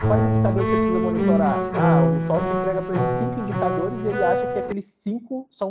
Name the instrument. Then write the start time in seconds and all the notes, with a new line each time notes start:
double bass
0.01 A2
0.57 A3
1.17 G3
1.46 F#3
1.77 E3
2.37 F#3
2.96 B2
3.52 F#3
4.11 B3